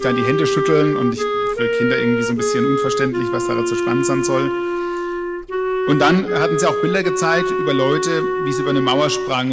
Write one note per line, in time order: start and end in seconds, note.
0.00 1.16 G4
1.16 1.55 G#4
1.56 2.34 A#4
2.36 3.10 G#4
3.10 5.44 F4
5.49 6.24 F#4
6.24 7.00 G#4
7.00 9.33 F#4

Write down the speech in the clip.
da in die Hände schütteln und ich, für Kinder irgendwie so ein bisschen unverständlich, was daran so spannend sein soll. Und dann hatten sie auch Bilder gezeigt über Leute, wie sie über eine Mauer sprangen